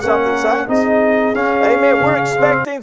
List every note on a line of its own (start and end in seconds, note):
0.00 0.68 A#3
0.00 0.67 C#4
0.00 0.67 A#4
0.00 0.68 F#5
0.67 1.34 C4
0.67 1.34 D#4
0.67 2.65 G#4
0.67 1.35 D#5
1.34 2.00 C#4
1.34 2.35 C#4
1.34 2.65 F5
2.00 2.65 C#3
2.36 2.65 C4